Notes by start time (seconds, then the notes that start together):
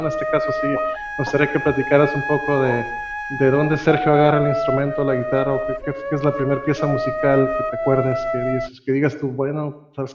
0.00 D#5
0.94 G#5
3.85 F#5
4.32 E5
4.82 D#5
5.81 C#5
6.77 D#5
7.70 E5